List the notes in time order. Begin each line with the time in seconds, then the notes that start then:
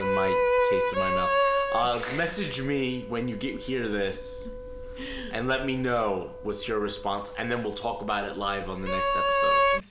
0.00 B4
0.93 C#5
1.85 B4
8.86 C#5